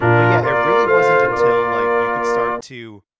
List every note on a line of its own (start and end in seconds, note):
0.00 0.41 A#2
0.00 0.40 D4
0.00 0.44 F4
0.00 0.44 A#4
0.41 0.85 A#3
0.41 2.59 F4
0.41 0.86 A#4
0.41 0.87 D5
0.85 1.28 A3
0.85 1.29 C5
0.85 1.30 F5
1.29 2.61 A#3
1.29 2.60 A#4
1.29 2.61 D5